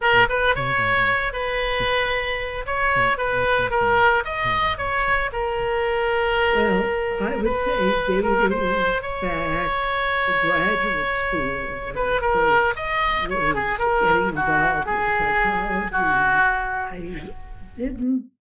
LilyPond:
\new Staff \with { instrumentName = "oboe" } { \time 4/4 \tempo 4 = 113 ais'8 b'8 cis''4. b'4.~ | b'4 cis''4 b'4 ais'4 | dis''4 cis''4 ais'2~ | ais'2 b'4. ais'8 |
c''4 cis''2.~ | cis''2~ cis''8 b'8 ais'4 | dis''4 cis''8 gis'8 ais'4 fis'4 | gis'2 fis'2 | }